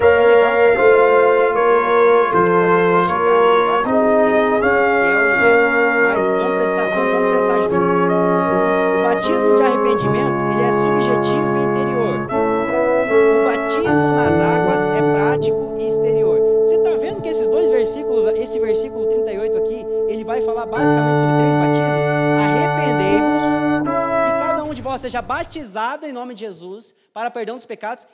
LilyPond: <<
  \new Staff \with { instrumentName = "trumpet" } { \time 4/4 \tempo 4 = 78 f''2 cis''4 c''4 | cis''4 dis''4 f''2 | dis''2 cis''8 dis''4.~ | dis''8 cis''2.~ cis''8 |
e''2 fis''2 | e''1~ | e''2. fis''4~ | fis''2. e''4 | }
  \new Staff \with { instrumentName = "horn" } { \time 4/4 cis''4 c''4 ais'4 a'4 | ais'4 gis'2 ais'4~ | ais'4 gis'2 ais'4 | gis'4 f'2. |
e'4 a'2.~ | a'1~ | a'1~ | a'1 | }
  \new Staff \with { instrumentName = "trombone" } { \time 4/4 ais'4 f'2.~ | f'4 dis'4 cis'2~ | cis'4 c'4 cis'2 | c'4 gis2. |
a8 b8 cis'4 d'2 | cis'1~ | cis'2. d'4~ | d'2. e'4 | }
  \new Staff \with { instrumentName = "tuba" } { \time 4/4 ais4 a4 ais4 f4 | ais4 c'4 cis'4 ais4 | fis2 f4 fis4 | gis4 cis2. |
cis'4 a4 d8 e8 fis8 d8 | a1~ | a2. d4~ | d2 d'4 cis'4 | }
>>